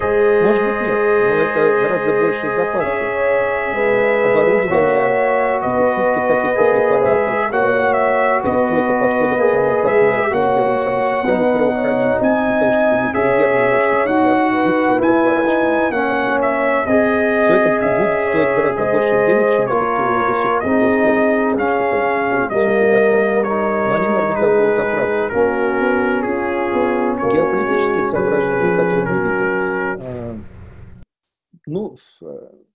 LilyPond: <<
  \new Staff \with { instrumentName = "trumpet" } { \time 4/4 \tempo 4 = 64 dis''2. e''4~ | e''2 dis''4. e''8 | fis''8 e''8 dis''4. e''8 fis''4~ | fis''4 gis''4 e''4 fis''4 |
gis''4 fis''8 e''8 dis''4 e''4 | dis''4 cis''4 dis''4 f''4 | dis''4 cis''4 b'4 ais'4 | gis'4 cis''4 b'4 ais'4 | }
  \new Staff \with { instrumentName = "horn" } { \time 4/4 c''2. cis''4 | b'4 cis''4 b'2 | cis''4 b'2 cis''4 | b'8 cis''8 dis''4 cis''4. b'8~ |
b'4 cis''4 dis''4. cis''8 | c''4 ais'4 gis'2 | ais'2 gis'4 fis'4 | f'4 fis'4 gis'4 fis'4 | }
  \new Staff \with { instrumentName = "trombone" } { \time 4/4 gis'1~ | gis'4 fis'2 gis'4 | fis'2 gis'4 fis'4 | dis'2 gis'4 fis'4 |
e'8 dis'8 cis'4 gis'2~ | gis'4 f'4 dis'4 cis'4 | ais4 dis'2 cis'4~ | cis'1 | }
  \new Staff \with { instrumentName = "tuba" } { \time 4/4 gis2. cis'4 | gis4 ais4 b4 ais8 gis8 | ais4 b4 ais8 gis8 ais4 | b4 c'4 cis'4 dis'4 |
e'4 ais4 c'4 cis'4 | gis4 ais4 c'4 cis'4 | g2 gis4 ais8 b8 | cis'8 b8 ais8 gis8 fis8 f8 fis4 | }
>>